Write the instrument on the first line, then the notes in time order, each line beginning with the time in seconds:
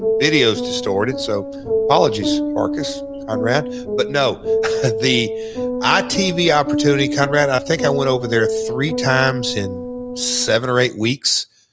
tuba
0.00 A3
0.55 B3
1.09 C#4
1.65 A3
2.21 D4
2.77 C#4
3.31 B3
3.85 G#3
4.43 A3
5.55 B3
6.12 C#4
6.64 D4
7.21 C#4
7.77 B3
8.32 A3
8.88 B3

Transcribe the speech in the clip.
video's distorted. So apologies, Marcus, Conrad. But no, the ITV opportunity, Conrad. I think I went over there three times in seven or eight weeks.